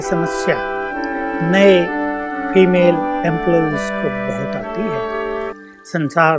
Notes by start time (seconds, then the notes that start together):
0.00 E4 G4 B4 G5
0.91 C#4 E4 A4
1.83 D4 F#5
2.30 C#4
2.74 B3 G5
2.81 D5
3.24 A3 F#5
3.69 G3 B4 E5
4.61 A3 A4 C#5
5.08 G4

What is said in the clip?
समस्या नए फीमेल एम्प्लॉयज़ को बहुत आती है। संसार